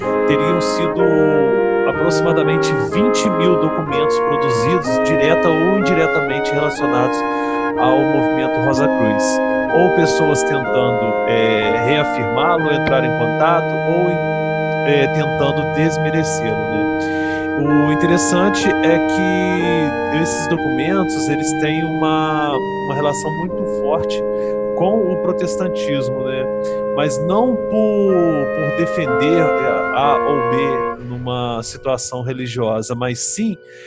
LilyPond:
<<
  \new Staff \with { instrumentName = "trumpet" } { \time 4/4 \tempo 4 = 62 gis'4 ais'2 gis'4 | cis''4 dis''4 f''8 fis''8 gis''4 | g''4 gis''4 g''4 f''4~ | f''4 g''2.~ |
g''2~ g''16 gis''4 g''8.~ | g''16 gis''4 g''2 ais''8.~ | ais''16 gis''2.~ gis''8.~ | gis''4 dis''4 f''4 cis''4 | }
  \new Staff \with { instrumentName = "horn" } { \time 4/4 dis'4. f'8 g'4 dis'4 | ais'4 gis'2 ais'4~ | ais'4 c''4 g'4 c''4 | ais'1~ |
ais'1~ | ais'1~ | ais'16 c''2.~ c''8.~ | c''2. ais'4 | }
  \new Staff \with { instrumentName = "trombone" } { \time 4/4 c'4 ais4 dis'8 cis'8 c'4 | f'4 dis'4 cis'8 dis'8 f'4 | dis'1 | d'4 dis'2.~ |
dis'2~ dis'16 f'4 dis'8.~ | dis'16 d'4 dis'2~ dis'8.~ | dis'1~ | dis'2 c'4 f'4 | }
  \new Staff \with { instrumentName = "tuba" } { \time 4/4 gis4 g4 dis4 gis4 | ais4 c'4 cis'4 d'4 | dis'4 c'4 ais4 gis4 | ais4 dis2.~ |
dis4~ dis16 dis'4 d'4 dis'8.~ | dis'16 ais4 dis'2 g8.~ | g16 gis2.~ gis8.~ | gis2 a4 ais4 | }
>>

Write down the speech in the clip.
teriam sido aproximadamente 20 mil documentos produzidos, direta ou indiretamente relacionados ao movimento Rosa Cruz. Ou pessoas tentando é, reafirmá-lo, entrar em contato, ou é, tentando desmerecê-lo. Né? O interessante é que esses documentos eles têm uma, uma relação muito forte com o protestantismo, né? Mas não por, por defender é, A ou B numa situação religiosa, mas sim